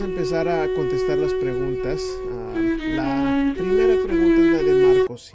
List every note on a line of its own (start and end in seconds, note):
0.00 2.54 F#4
2.54 2.79 E4
2.79 3.03 D#4
3.03 3.54 C#4
3.55 4.06 F#4
4.10 4.58 E4
4.58 5.07 F#4